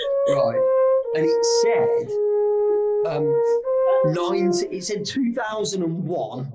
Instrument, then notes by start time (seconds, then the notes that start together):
horn
0.00 C#5
0.52 C5
1.04 A#4
2.05 G#4
3.11 A#4
3.63 C5
4.16 F4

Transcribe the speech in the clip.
right, and it said, um, ninety. It said 2001